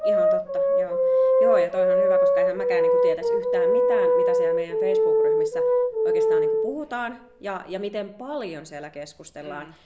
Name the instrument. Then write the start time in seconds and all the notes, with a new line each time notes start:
horn
0.00 D#5
0.45 C#5
0.88 C5
1.70 C#5
2.54 B4
3.21 A#4
3.41 B4
4.69 A4
5.52 B4
5.92 A4